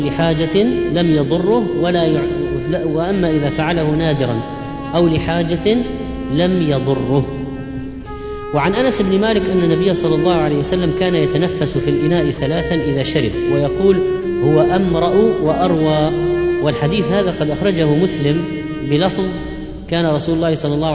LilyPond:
\new Staff \with { instrumentName = "viola" } { \time 4/4 \tempo 4 = 97 cis'8 dis'8 f'8 dis'8 f'2~ | f'4 dis'4 cis'2~ | cis'4 c'2.~ | c'4 gis'2 fis'4 |
f'4 fis'2 f'4 | ais'4 dis'8 f'8 fis'4 f'4 | fis'4 cis'8 dis'8 f'4 ais4 | dis'1 | }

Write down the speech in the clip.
لحاجة لم يضره ولا يع... وأما إذا فعله نادرا أو لحاجة لم يضره. وعن أنس بن مالك أن النبي صلى الله عليه وسلم كان يتنفس في الإناء ثلاثا إذا شرب ويقول هو أمرأ وأروى. والحديث هذا قد أخرجه مسلم بلفظ كان رسول الله صلى الله